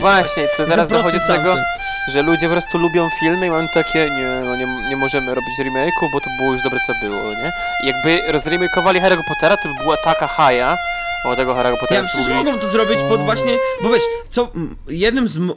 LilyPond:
\new Staff \with { instrumentName = "violin" } { \time 4/4 \tempo 4 = 135 d''2 e''4 f''4 | g''2 a''2 | f''2 g''2 | a''2 g''2 |
f''2. fis''4 | gis''2 dis''4 f''4~ | f''2 dis''4 f''4 | cis''2 c''4 ais'4 | }